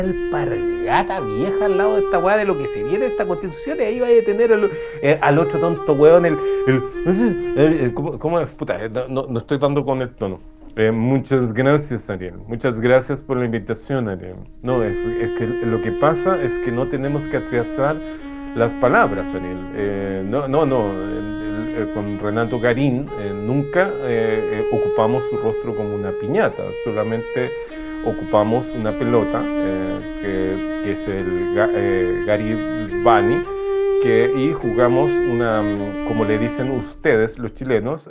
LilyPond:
\new Staff \with { instrumentName = "viola" } { \time 4/4 \tempo 4 = 52 f'4 g'4 gis'4 ais'4~ | ais'8 gis'8 g'4 f'4 dis'4~ | dis'1~ | dis'8. f'2 dis'4 cis'16~ |
cis'4.~ cis'16 dis'2~ dis'16 | gis'2. ais'4 | dis'4 d'4 dis'4 f'4 | dis'8 f'8 g'4 f'8. dis'16 d'4 | }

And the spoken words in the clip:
alpargata vieja al lado de esta weá de lo que se viene de esta constitución, y ahí va a tener eh, al otro tonto weón, el, el, ¿cómo, es? Puta, no, no estoy dando con el tono. Eh, muchas gracias, Ariel. Muchas gracias por la invitación, Ariel. No, es, que lo que pasa es que no tenemos que atrasar las palabras, Ariel. Eh, no, no, no. con Renato Garín eh, nunca ocupamos su rostro como una piñata, solamente ocupamos una pelota, que, que, es el Gary Bani que, y jugamos una, mm, como le dicen ustedes, los chilenos,